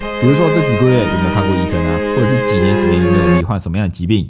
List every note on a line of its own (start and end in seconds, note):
0.00 0.84 G#3
0.00 0.86 G#4
0.00 0.85 C5
0.00 1.71 D#5
0.84 1.69 G3
0.84 2.56 D#4
0.84 1.69 A#4
1.69 2.55 G#3
1.69 3.41 G#4
1.69 2.99 C5
2.55 2.98 G3
2.55 3.41 F4
2.98 3.41 F3
2.98 3.41 C#5